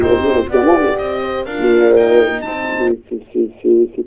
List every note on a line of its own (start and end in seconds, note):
0.00 0.49 C4
0.00 0.45 D#4
0.00 0.48 G4
0.00 0.50 C5
0.49 0.97 B3
0.49 1.48 G4
0.49 1.21 D5
0.49 0.98 D5
0.98 1.45 C4
0.98 1.45 D#5
1.21 1.44 C5
1.44 1.94 D4
1.44 1.97 F4
1.44 2.42 A#4
1.44 1.93 F5
1.96 2.45 D#4
1.96 2.92 D#4
1.96 2.41 G5
2.41 2.92 C4
2.41 2.92 C5
2.41 2.89 A5